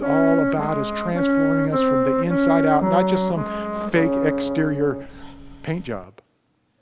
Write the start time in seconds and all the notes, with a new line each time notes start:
0.00 C#4
0.57 G#3
1.13 C#4
1.71 C4
2.27 C#4
2.80 F#3
3.34 G#3
3.93 C#3